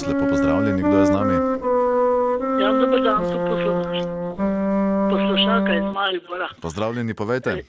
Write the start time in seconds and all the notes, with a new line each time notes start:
0.00 C#4
0.81 D4
1.18 C4
1.61 B3
2.38 C4
3.15 F3
4.37 G3